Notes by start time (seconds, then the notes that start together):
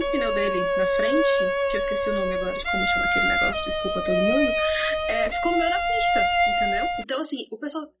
0.00 C#5
2.64 F5
3.52 D#5
5.30 F5